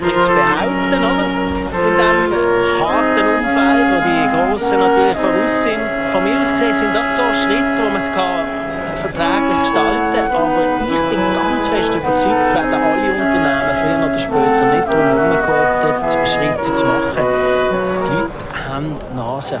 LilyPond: <<
  \new Staff \with { instrumentName = "flute" } { \time 4/4 \tempo 4 = 105 c''4 ais'2 c''4 | cis''4 dis''4 f''2 | fis''4 dis''4 e''2~ | e''1 |
gis''4 fis''2 gis''4~ | gis''4 fis''4 gis''4 e''4~ | e''4 fis''4 e''4 dis''4 | e''8 dis''8 cis''4 dis''4 cis''4 | }
  \new Staff \with { instrumentName = "oboe" } { \time 4/4 ais'8 a'8 ais'2 a'4 | ais'4 gis'2. | ais'4 gis'2.~ | gis'1 |
cis''2 b'2~ | b'4. a'8 gis'2~ | gis'4 a'4 g'8 fis'4. | gis'4 ais'4 b'4. ais'8 | }
  \new Staff \with { instrumentName = "clarinet" } { \time 4/4 f'8. dis'16 cis'2 f'4~ | f'4 dis'4 cis'4 c'4 | cis'4 dis'4 cis'2~ | cis'1 |
e'2 dis'4 e'4~ | e'4 dis'2 cis'4~ | cis'4 c'4 cis'4 b4~ | b4 e'4 fis'4.~ fis'16 e'16 | }
  \new Staff \with { instrumentName = "bassoon" } { \time 4/4 f4 fis2 f4 | ais4 c'4 cis'4 gis4 | ais4 c'4 cis'2 | cis1 |
cis'4 a4 b4 e8 fis8 | gis8 a8 b4 c'4 cis'4~ | cis'4 a4 ais4 b4 | e4 cis4 b,4 fis4 | }
>>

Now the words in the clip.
bisschen zu behaupten, oder? In diesem harten Umfeld, wo die Grossen natürlich voraus sind. Von mir aus gesehen sind das so Schritte, wo man es kann verträglich gestalten kann. Aber ich bin ganz fest überzeugt, es werden alle Unternehmen früher oder später nicht darum herumkommen, dort Schritte zu machen. Die Leute haben die Nase